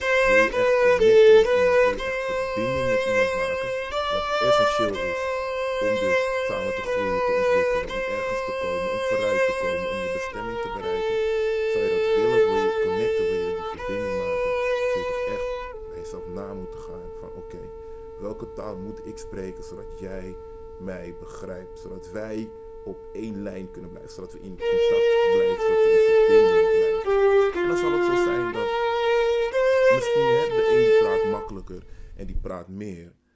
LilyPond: \new Staff \with { instrumentName = "violin" } { \time 4/4 \tempo 4 = 61 c''8 b'8 a'8 b'8 c''2 | d''4 c''2 b'4 | c''2~ c''8 ais'8 a'4~ | a'2 b'2 |
a'1~ | a'1~ | a'4 ais'4 a'4. g'8 | f'4 ais'4 c''8 ais'8 a'4 | }